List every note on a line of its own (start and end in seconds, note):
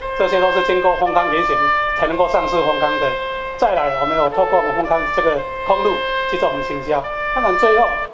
0.00 1.05 C5
1.05 2.11 D5
2.11 3.73 C5
3.75 4.29 E5
4.30 4.84 A4
4.84 5.36 D5
5.36 6.99 C5
7.03 8.08 D5